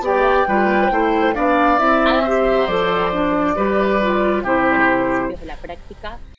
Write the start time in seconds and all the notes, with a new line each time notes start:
0.00 B3 G4 D5 G5
0.47 G3 F4 B4
0.90 A3 E4 C5
1.34 B3 D4 D5 F5
1.77 C4 E4 E5
2.23 G4 C5
2.66 F3 A4 D5
3.12 D4
3.55 G3 G4 B4
4.01 F4
4.43 C3 E4 G4 C5